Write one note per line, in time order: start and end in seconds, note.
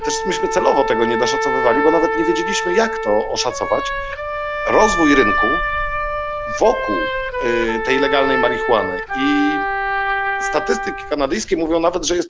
0.00 3.48 A4
3.48 4.16 C#5
4.16 6.60 D5
6.62 7.32 C5
7.32 7.66 B4
7.66 9.06 A4
9.08 11.17 G4